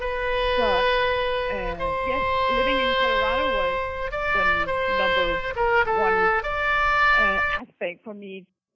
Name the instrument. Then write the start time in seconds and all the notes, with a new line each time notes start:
oboe
0.00 B4
1.79 C5
4.11 D5
4.66 C5
5.55 A#4
5.85 A4
6.43 D5